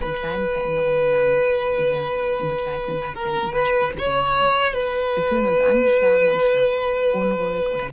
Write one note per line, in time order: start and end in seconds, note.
0.00 3.14 B4
3.14 3.52 A#4
3.52 3.92 B4
3.98 4.73 C#5
4.73 7.89 B4